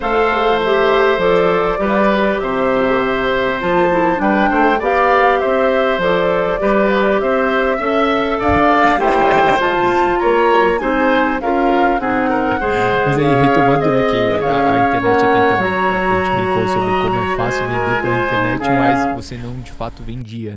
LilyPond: <<
  \new Staff \with { instrumentName = "flute" } { \time 4/4 \tempo 4 = 100 f''4 e''4 d''2 | e''2 a''4 g''4 | f''4 e''4 d''2 | e''2 f''4 g''4 |
a''4 ais''4 gis''4 f''4 | fis''2 f''4 dis''4 | f''4 fis''4 ais''2~ | ais''4 gis''2 f''4 | }
  \new Staff \with { instrumentName = "oboe" } { \time 4/4 c''2. b'4 | c''2. b'8 c''8 | d''4 c''2 b'4 | c''4 e''4 d''4 c''4~ |
c''4 cis''4 c''4 ais'4 | gis'8 ais'8 c''4 cis''4 dis''4 | cis''1 | dis''8 cis''8 c''8 ais'8 c''4 gis'4 | }
  \new Staff \with { instrumentName = "clarinet" } { \time 4/4 a'4 g'4 a'4 g'4~ | g'2 f'8 e'8 d'4 | g'2 a'4 g'4~ | g'4 a'2 g'4 |
f'2 dis'4 f'4 | dis'4 gis'2.~ | gis'4 cis'4 fis'2~ | fis'2 f'8 dis'8 cis'4 | }
  \new Staff \with { instrumentName = "bassoon" } { \time 4/4 a2 f4 g4 | c2 f4 g8 a8 | b4 c'4 f4 g4 | c'4 cis'4 d'4 e'4 |
f'4 ais4 c'4 cis'4 | c'4 gis4 cis'4 c'4 | cis'4 ais4 fis2~ | fis4 gis2 cis4 | }
>>